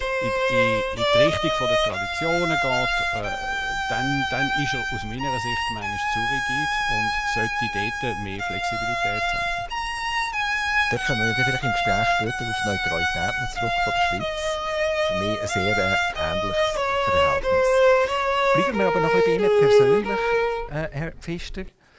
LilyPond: \new Staff \with { instrumentName = "violin" } { \time 4/4 \tempo 4 = 93 c''4. d''8 dis''4 f''4~ | f''4 g''2. | ais''4 gis''2.~ | gis''4 f''2 ais''4 |
gis''4 fis''4 f''4 fis''4~ | fis''4 f''4 dis''2 | f''4 dis''4 cis''4 c''4 | cis''4 ais'4 gis'4 ais'4 | }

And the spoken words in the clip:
in, in, in, die Richtung der Traditionen geht, äh, dann, dann ist er aus meiner Sicht manchmal zu rigid und sollte dort mehr Flexibilität zeigen. Dort kommen wir dann vielleicht im Gespräch später auf die Neutralität noch zurück von der Schweiz. Für mich ein sehr äh, ähnliches Verhältnis. Bleiben wir aber noch ein bisschen bei Ihnen persönlich, äh, Herr Pfister.